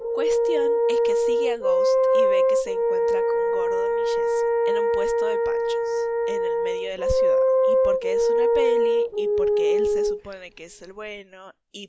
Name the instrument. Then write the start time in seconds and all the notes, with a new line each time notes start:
horn
0.00 A#4
1.60 C5
2.66 A#4
6.97 C5
8.01 A#4
9.12 G#4